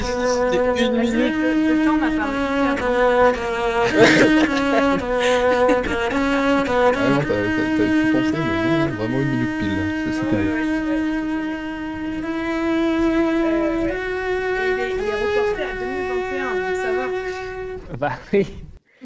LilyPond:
\new Staff \with { instrumentName = "cello" } { \time 4/4 \tempo 4 = 108 b2 dis'2 | cis'4 b4 ais4 dis'4 | cis'4 b4. ais8 cis'4 | b8 cis'8 dis'2 e'4 |
dis'1~ | dis'2 e'2~ | e'4 fis'2 gis'4 | fis'1 | }